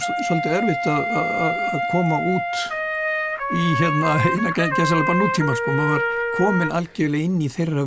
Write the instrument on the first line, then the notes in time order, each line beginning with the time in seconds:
trumpet
0.00 F5
2.70 D#5
3.38 C#5
4.02 C5
4.36 C#5
4.58 D#5
4.71 C5
5.39 A#4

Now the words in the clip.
svolítið erfitt að koma út í hérna, hérna gæsalega bara nútíma sko, maður var komin algjörlega inn í þeirra